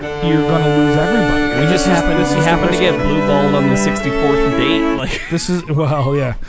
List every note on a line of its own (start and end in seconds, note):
0.00 1.00 D3
0.00 4.00 D4
0.00 2.00 A4
0.00 2.98 F#5
1.01 1.51 D4
1.53 2.00 C#4
2.00 2.49 B3
2.00 4.00 B4
2.49 2.99 A3
2.98 3.99 G3
2.98 4.98 E5
3.99 4.99 A3
3.99 5.00 C#4
3.99 4.51 A4
4.51 5.00 E4